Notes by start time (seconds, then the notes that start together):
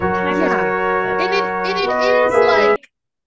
0.00 F#3 F#4 A#4 C#5
1.82 B3 B4 D#5
2.30 A#3 G#4 E5
2.54 G#3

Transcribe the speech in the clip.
time yeah. And it, it it is like